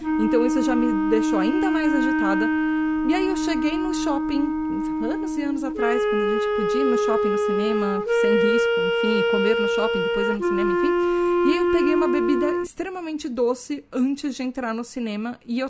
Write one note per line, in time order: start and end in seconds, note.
0.00 5.75 D#4
5.75 8.06 G#4
8.06 10.36 A#4
10.39 12.67 F4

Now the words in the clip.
então isso já me deixou ainda mais agitada. E aí eu cheguei no shopping, anos e anos atrás, quando a gente podia ir no shopping, no cinema, sem risco, enfim, comer no shopping, depois ir no cinema, enfim. E aí eu peguei uma bebida extremamente doce antes de entrar no cinema e eu